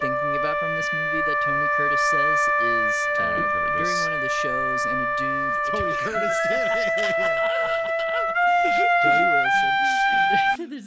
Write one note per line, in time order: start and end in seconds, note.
0.00 6.11 D5
6.13 8.34 E5
8.34 9.44 F5
9.44 10.55 G5